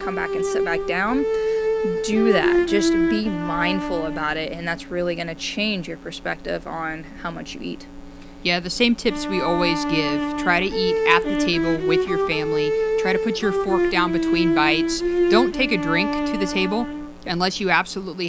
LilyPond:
\new Staff \with { instrumentName = "viola" } { \time 4/4 \tempo 4 = 112 g'2 a'2 | g'8 f'8 e'4 d'2 | cis'1~ | cis'1~ |
cis'4 d'2. | a'4 d'8 e'8 fis'8 g'8 a'4~ | a'4 g'8 f'8 e'2 | f'4 d'2. | }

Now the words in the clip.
come back and sit back down. Do that. Just be mindful about it, and that's really going to change your perspective on how much you eat. Yeah, the same tips we always give. Try to eat at the table with your family. Try to put your fork down between bites. Don't take a drink to the table unless you absolutely